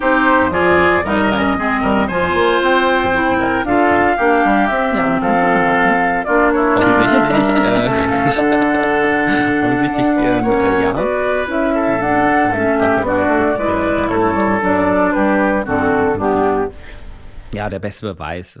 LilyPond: <<
  \new Staff \with { instrumentName = "flute" } { \time 4/4 \tempo 4 = 115 c''4 d''4 dis''2 | gis''4 g''2 f''4~ | f''4 e''4 f''2 | d''8 cis''8 d''8 e''2 f''8 |
fis''1~ | fis''4 d''4 e''4 fis''4 | e''4 d''2 cis''4 | d''4 b'4 a'4 g'4 | }
  \new Staff \with { instrumentName = "oboe" } { \time 4/4 g'4 gis'4 ais'4 gis'8 ais'8 | c''2~ c''8 ais'8 a'4 | g'2 a'2 | f'8 e'8 f'4 ais'4 a'4~ |
a'2.~ a'8 b'8 | cis''4 b'4. a'4.~ | a'8 g'8 fis'4 b'4 a'4~ | a'4 g'4 fis'4 d'4 | }
  \new Staff \with { instrumentName = "clarinet" } { \time 4/4 dis'4 f'4 dis'8 cis'8 c'4 | f'2 e'4 f'4 | d'4 c'2. | d'2. cis'4 |
d'1 | cis'4 fis'4 e'4 d'4 | cis'4 d'4 e'2 | d'2 c'4 b4 | }
  \new Staff \with { instrumentName = "bassoon" } { \time 4/4 c'4 f4 g4 gis8 g8 | f8 ais8 c'2 d'4 | ais8 g8 c'8 c8 f2 | ais4. a8 g4 a4 |
d2. d'4 | ais4 b4 cis'4 d'4 | a4 b8 a8 gis4 a8 g8 | fis4 g4 d4 g,4 | }
>>